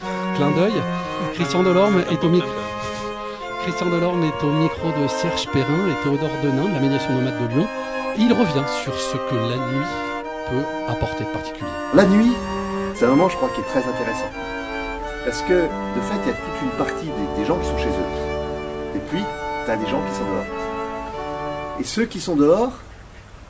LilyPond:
<<
  \new Staff \with { instrumentName = "violin" } { \time 4/4 \tempo 4 = 88 cis''4 dis''4 f''4 dis''4~ | dis''4 f''4 cis''4 c''4 | f''4 g''2 gis''4 | g''8 f''8 dis''4 f''4 g''4~ |
g''4 ais''2 c'''8 ais''8 | a''4 g''4 fis''4 e''4~ | e''4 d''2. | fis''4 e''2 d''4 | }
  \new Staff \with { instrumentName = "saxophone" } { \time 4/4 ais'4 c''4 cis''4 c''4~ | c''2 ais'4 a'4 | ais'2. c''4 | d''4 c''4. ais'4.~ |
ais'4 d''4 cis''4 c''4~ | c''4 ais'8 a'4. b'4 | a'8 g'8 fis'2. | a'4 b'4 a'2 | }
  \new Staff \with { instrumentName = "trombone" } { \time 4/4 fis'2 gis'2~ | gis'4 f'2 dis'4 | f'4 dis'2. | d'4 g'4 f'4 dis'4~ |
dis'4 f'4 g'4 f'4 | dis'4 e'4 d'2 | cis'4 a2. | d'2 cis'4 fis'4 | }
  \new Staff \with { instrumentName = "cello" } { \time 4/4 fis4 f8 dis8 cis4 gis4~ | gis4 a4 ais4 c'4 | d'4 dis'4 d'4 c'4 | b4 c'4 d'4 dis'4~ |
dis'4 d'4 g4 gis8 ais8 | c'4 cis'4 d'4 g4 | a4 d2.~ | d4 g4 a4 d4 | }
>>